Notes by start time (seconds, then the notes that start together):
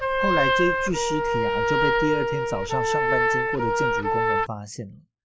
0.00 C5
0.92 A#4
2.69 A4
3.57 A#4
4.03 A4